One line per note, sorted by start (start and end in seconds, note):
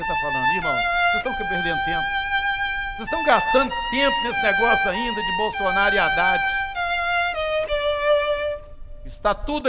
0.00 0.61 A5
0.61 1.22 F5
1.24 3.06 G5
3.06 3.67 A5
3.69 4.30 A#5
4.30 4.91 G5
4.92 5.52 A#5
5.52 6.74 G5
6.74 7.34 F5
7.34 7.64 D#5
7.68 8.59 D5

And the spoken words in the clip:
está falando, irmãos. Vocês estão perdendo tempo. Vocês estão gastando tempo nesse negócio ainda de Bolsonaro e Haddad. Está tudo